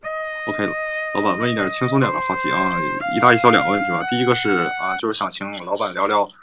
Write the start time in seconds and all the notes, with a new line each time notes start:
0.03 D#5
2.01 C5
3.00 F5
4.00 F#5